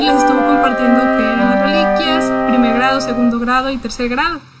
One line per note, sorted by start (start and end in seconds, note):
0.00 0.68 B3
0.00 0.70 D4
0.00 3.36 G4
0.00 0.33 G5
0.35 0.68 F5
0.69 1.35 C4
0.69 1.69 C4
0.69 1.35 D#5
1.37 2.02 G3
1.37 2.03 D5
1.69 2.02 B3
2.02 3.35 C3
2.02 3.36 C4
2.02 3.36 D#5